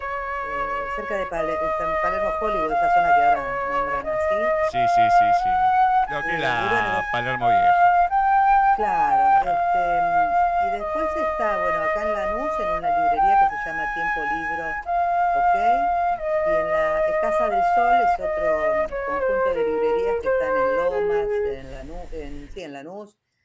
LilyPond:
\new Staff \with { instrumentName = "flute" } { \time 4/4 \tempo 4 = 89 cis''2 dis''2 | f''4 cis''4 dis''4 f''4 | fis''4 gis''2 f''4 | g''4 gis''8 g''8 f''2 |
dis''2. f''8 g''8 | gis''2 f''2 | dis''2 f''4 dis''4 | cis''8 c''8 ais'4 c''4 gis'4 | }